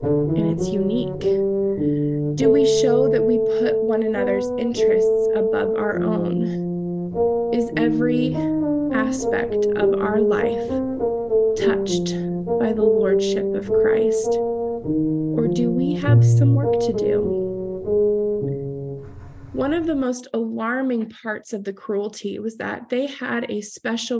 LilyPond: \new Staff \with { instrumentName = "tuba" } { \time 4/4 \tempo 4 = 101 d8 e8 fis4 g4 d4 | a2. b4 | a2 f2 | ais4 dis4 dis'8 d'8 c'8 ais8 |
gis8 g8 gis8 ais8 c'8 ais8 a8 g8 | f4 ais8 a8 g4 a4 | ais4 dis4 f4 ais,4 | ais8 gis8 fis4 gis4 cis4 | }